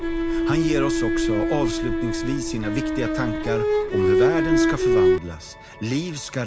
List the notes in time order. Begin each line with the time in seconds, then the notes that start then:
0.00 E4
2.61 D#4
3.44 G#4
3.89 F#4
4.33 E4
4.77 F#4